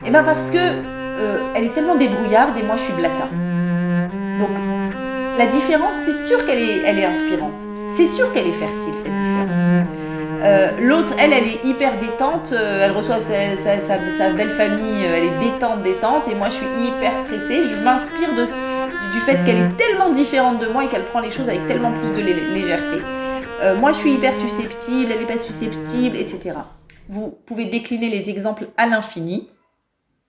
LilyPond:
\new Staff \with { instrumentName = "cello" } { \time 4/4 \tempo 4 = 73 c4 c'4 b4 c'4 | f4 g4 c'4 d'4 | dis'4 gis2 g8 f8 | dis4 gis4 ais4 dis4~ |
dis4 dis'8 d'8 c'4 ais4 | c'4 d'4 e'8 c'8 f'8 f8 | ais2 dis4 dis'8 d'8 | c'8 ais8 gis4 ais4 dis4 | }